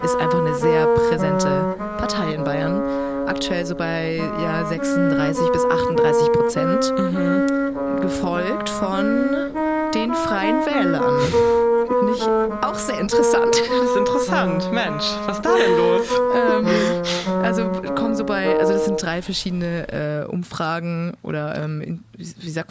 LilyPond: \new Staff \with { instrumentName = "bassoon" } { \time 4/4 \tempo 4 = 101 b4 ais4 fis4 gis4 | cis2. gis4 | cis'4 b4 ais4 c'4 | cis'4 cis4 gis4 cis'4 |
dis'4 e'8 dis'8 cis'8 b8 ais4 | b8 a8 gis4 ais4 b4 | fis4 gis4 ais4 b4 | f4 fis4 cis4 dis4 | }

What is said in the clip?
ist einfach eine sehr präsente Partei in Bayern. Aktuell so bei ja, 36 bis 38 Prozent. Gefolgt von den Freien Wählern. Finde ich auch sehr interessant. Das ist interessant. Mensch, was ist da denn los? ähm, also kommen so bei, also das sind drei verschiedene äh, Umfragen oder ähm, wie, sagt